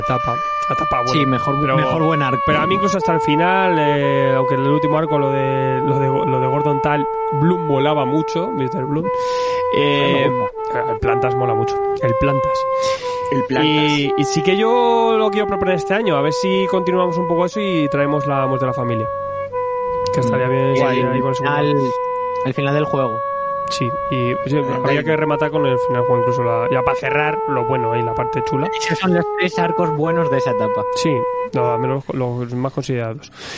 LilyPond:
\new Staff \with { instrumentName = "saxophone" } { \time 4/4 \tempo 4 = 60 d''2 cis''4 a'4 | b'4 a'2.~ | a'4 b'4. a'8 g'4 | c''4 b'8 a'8 g'2 |
b'4. cis''2 b'8~ | b'2~ b'8 cis''4.~ | cis''8 b'8 ais'8 b'4. a'4~ | a'4 gis'8 a'8 b'4. a'8 | }